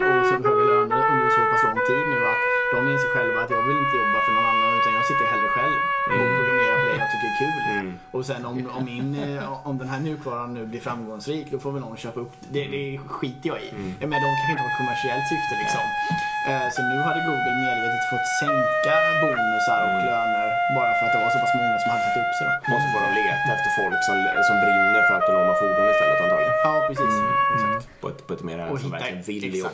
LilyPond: \new Staff \with { instrumentName = "trumpet" } { \time 4/4 \tempo 4 = 69 fis'8 gis'8 a'4 b'2 | cis''2. b'4 | gis''4 fis''2.~ | fis''1~ |
fis''16 a''8 gis''2~ gis''8 fis''8.~ | fis''4~ fis''16 dis''4 f''4.~ f''16~ | f''2 gis''4. fis''8 | f''4 dis''2 cis''4 | }